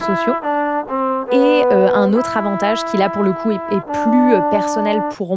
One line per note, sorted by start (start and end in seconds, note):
0.00 0.42 E4
0.42 0.85 D4
0.88 1.26 C4
1.26 2.12 B3
2.16 3.86 E4
3.86 5.15 D4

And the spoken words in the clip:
sociaux. Et euh, un autre avantage qui là pour le coup est, plus euh, personnel pour